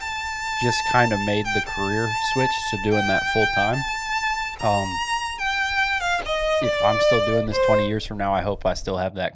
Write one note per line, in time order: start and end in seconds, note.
0.00 1.44 A5
1.44 1.65 G5
1.66 2.90 A5
2.90 3.72 G5
3.72 4.56 A5
4.59 5.38 A#5
5.38 6.00 G5
6.00 6.21 F5
6.25 6.63 D#5
6.63 7.46 D5
7.51 7.93 C5